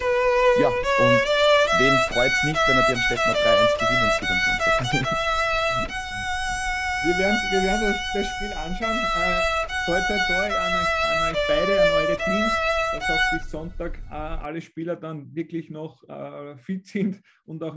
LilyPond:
\new Staff \with { instrumentName = "violin" } { \time 4/4 \tempo 4 = 143 b'2 cis''4 d''4 | e''4 fis''4 e''4 fis''8 e''8 | d''4 e''4 fis''4 e''8 fis''16 g''16 | e''2 fis''2~ |
fis''1~ | fis''4 e''2 fis''4~ | fis''4 e''2 d''4~ | d''4 e''2 fis''4 | }